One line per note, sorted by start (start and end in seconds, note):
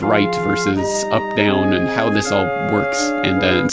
0.00 0.75 F3
0.00 0.74 F4
0.00 0.74 G#4
0.00 0.75 F5
0.74 1.46 G3
0.74 1.47 D#4
0.74 2.23 D#5
0.74 1.50 A#5
1.46 2.20 C4
1.46 3.69 G#4
1.46 2.24 G#5
2.23 2.96 C#4
2.23 3.34 C#5
2.23 3.69 F5
2.96 3.69 D4
3.34 3.69 B4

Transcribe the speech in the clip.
right versus up down and how this all works. And, uh, and